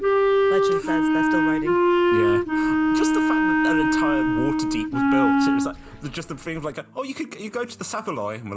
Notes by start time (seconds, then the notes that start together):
0.00 G4
0.83 D#4
1.63 F4
2.45 D#4
4.89 C#4